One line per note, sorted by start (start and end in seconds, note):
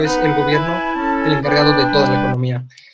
0.00 0.50 B3
0.00 0.47 D#4
0.00 0.96 B4
0.00 0.50 F#5
0.50 0.94 E4
0.50 1.43 E4
0.50 0.94 G#5
0.94 1.41 C#4
0.94 1.42 A4
0.94 1.18 A5
1.18 1.42 G#5
1.42 1.89 B3
1.42 2.34 D4
1.42 1.87 D5
1.42 2.34 G5
1.87 2.34 G3
1.87 2.34 B4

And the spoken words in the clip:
es el gobierno el encargado de toda la economía.